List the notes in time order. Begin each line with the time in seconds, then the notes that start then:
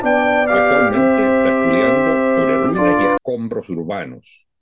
0.00 B3 D4 D5 G5
0.47 G4 F5
0.93 C4 C5 E5
2.73 D4 F4 A4 D5
2.98 B4